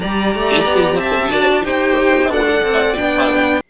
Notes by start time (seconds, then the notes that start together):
0.00 G3 G4 D5 A#5
0.35 A3
0.64 B3
0.94 C4 E5 A5
1.29 D4 F#4 D5
1.63 D#4 G4 C5 G5
2.28 D4 A4 D5 F#5
2.62 C4
2.95 B3 D4 G5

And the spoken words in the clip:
Esa es la comida de Cristo, hacer la voluntad del Padre.